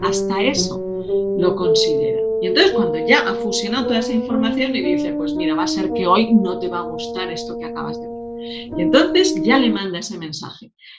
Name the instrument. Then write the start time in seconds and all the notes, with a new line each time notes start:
tuba
0.00 G3
0.56 F#3
1.07 G3
1.62 A3
2.70 A#3
3.80 B3
4.29 C4
4.82 D4
5.35 D#4
5.89 A#3
8.72 D#4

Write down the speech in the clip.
Hasta eso lo considera. Y entonces, cuando ya ha fusionado toda esa información y dice, pues mira, va a ser que hoy no te va a gustar esto que acabas de ver. Y entonces ya le manda ese mensaje